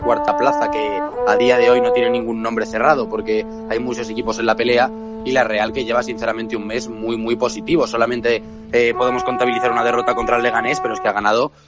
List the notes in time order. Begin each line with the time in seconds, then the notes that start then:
0.00 D4
1.13 B3
2.23 A3
8.92 F#4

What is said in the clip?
cuarta plaza que a día de hoy no tiene ningún nombre cerrado porque hay muchos equipos en la pelea y la Real que lleva sinceramente un mes muy, muy positivo. Solamente eh, podemos contabilizar una derrota contra el Leganés, pero es que ha ganado